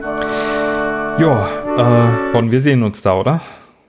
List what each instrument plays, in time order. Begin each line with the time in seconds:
0.00 bassoon D3, clarinet A3, oboe F#4, flute D5
1.61 bassoon D4, clarinet F#4, oboe A4
2.02 bassoon C#4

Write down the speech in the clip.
Ja, äh, Ron, wir sehen uns da, oder?